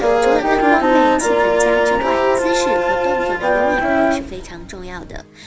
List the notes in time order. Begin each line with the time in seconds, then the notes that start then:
0.00 A#3 G#4 D5 F5
0.21 C5
0.39 D#4 G4 A#4 G5
0.60 D4 F4
0.79 C4 D#4 C5 A5
1.19 A#3 F4 D5 A#5
1.99 E4 G4 C5
2.37 F4 A5
3.40 B3 D5 G5
3.79 C#4 E4 E5